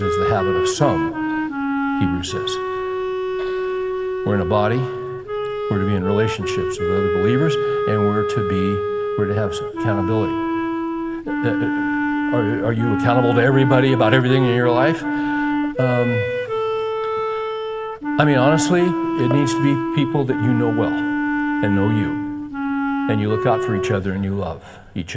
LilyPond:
\new Staff \with { instrumentName = "clarinet" } { \time 4/4 \tempo 4 = 80 gis'8 fis'8 e'8 dis'8 cis'4 fis'4~ | fis'2. gis'4 | a'8 fis'8 gis'2.~ | gis'4 e'2 d'4~ |
d'4 cis'4 d'8 e'8 fis'8 e'8 | d'4 b'4 a'2 | d'4 e'2 d'4~ | d'2 cis'4 fis'4 | }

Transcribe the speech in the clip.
is the habit of some, Hebrews says. We're in a body, we're to be in relationships with other believers, and we're to be, we're to have accountability. Uh, uh, are, are, you accountable to everybody about everything in your life? Um, I mean, honestly, it needs to be people that you know well and know you. And you look out for each other and you love each